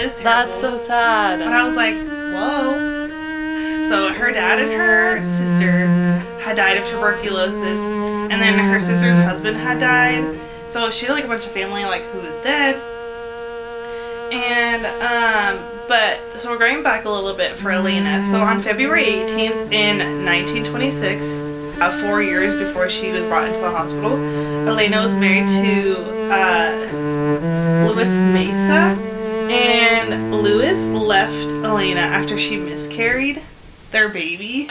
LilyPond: \new Staff \with { instrumentName = "cello" } { \time 4/4 \tempo 4 = 58 ais4 dis'4 d'4 dis'4 | a4 f4 ais4 gis4 | g8 f8 dis4 ais2~ | ais1~ |
ais4 g4 a4 d4~ | d4 d'4 a4 d4 | g4 a4 d8 e8 fis8 g8 | a4 a,4 d2 | }